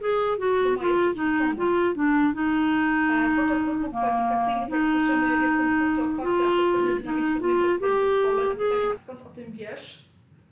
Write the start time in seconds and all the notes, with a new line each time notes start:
0.00 G#4
0.38 F#4
0.80 F4
1.14 D#4
1.56 F4
1.94 D4
2.33 D#4
3.91 A#3
4.68 D#4
6.22 F4
7.03 D#4
7.40 F4
7.79 G4
8.56 G#4